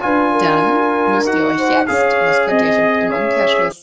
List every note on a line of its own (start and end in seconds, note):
0.00 1.24 D4
0.00 1.24 F4
0.00 0.32 B4
0.00 1.25 G#5
0.32 1.55 A#4
1.24 1.86 D#4
1.24 1.86 F#4
1.24 1.86 F#5
1.57 1.88 C5
1.86 2.49 C#4
1.86 3.72 G#4
1.86 2.48 C#5
1.86 2.48 F5
2.48 3.10 C4
2.48 3.10 D#5
2.48 3.09 D#5
3.09 3.72 C#4
3.09 3.71 C#5
3.09 3.72 E5